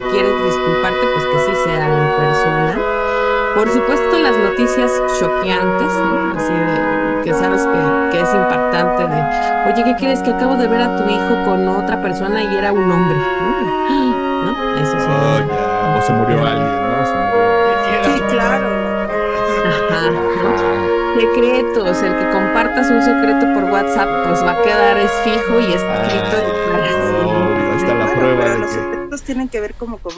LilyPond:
<<
  \new Staff \with { instrumentName = "flute" } { \time 4/4 \tempo 4 = 66 dis''4. e''8 fis''4 e''4~ | e''4 dis''4 cis''4 b'4 | cis''4 dis''4 f''4 fis''4~ | fis''4. gis''8 ais''2 |
gis''4 fis''4 f''2 | dis''2 cis''2 | dis''4 f''2. | dis''2 cis''2 | }
  \new Staff \with { instrumentName = "oboe" } { \time 4/4 b'2 cis''4 b'4 | cis''4. b'8 ais'4 gis'4 | fis'2 gis'4 ais'4~ | ais'4. b'8 cis''4 dis''4~ |
dis''4 c''4 cis''2~ | cis''4 c''4 ais'2 | gis'2 cis''2~ | cis''4 c''4 gis'2 | }
  \new Staff \with { instrumentName = "clarinet" } { \time 4/4 fis'2. gis'4 | fis'2~ fis'8 e'8 dis'4 | cis'4 b2 cis'4~ | cis'2 fis'2 |
gis'2. ais'4~ | ais'4 gis'4 f'2 | dis'4 cis'4 gis'4 ais'4~ | ais'4 gis'8 fis'8 f'2 | }
  \new Staff \with { instrumentName = "bassoon" } { \time 4/4 b,4 b4 ais4 gis4 | ais4 b4 fis4 gis4 | ais4 b4 gis4 fis4~ | fis2 fis'8 f'8 dis'8 cis'8 |
c'4 gis4 cis'8 c'8 ais8 gis8 | g4 gis4 ais2 | c'4 cis'4. c'8 ais8 gis8 | fis4 gis4 cis2 | }
>>